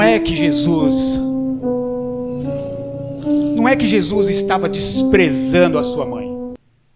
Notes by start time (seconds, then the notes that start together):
0.00 E4
0.36 D4
0.78 C4
1.63 B3
2.43 C#4
3.24 D4
4.12 G3
4.94 C4
5.73 B3